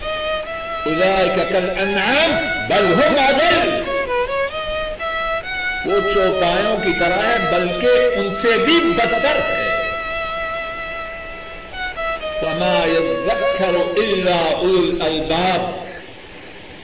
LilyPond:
\new Staff \with { instrumentName = "violin" } { \time 4/4 \tempo 4 = 133 dis''4 e''2. | gis''4 fis''4 e''4 fis''8 e''8 | dis''8 cis''8 b'8 cis''8 dis''4 e''4 | fis''4 e''4 dis''4 fis''4 |
e''4 dis''4 e''2~ | e''1~ | e''2 fis''8 e''8 dis''4 | d''8 cis''2.~ cis''8 | }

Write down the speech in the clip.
ادائے کا کل انعام، بل ہو ماڈل وہ چوپایوں کی طرح ہے، بلکہ ان سے بھی بدتر ہے۔ وما يذكر الا اول الباب